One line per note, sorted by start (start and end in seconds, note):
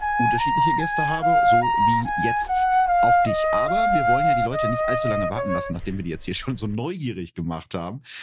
0.00 0.38 G#5
0.38 0.78 A#5
0.78 1.20 G#5
1.20 1.61 F5
1.61 2.02 A#5
2.04 2.45 G#5
2.46 2.87 F#5
2.87 3.26 F5
3.26 3.67 D#5
3.67 4.50 F5
4.50 5.32 D#5
5.34 5.75 C#5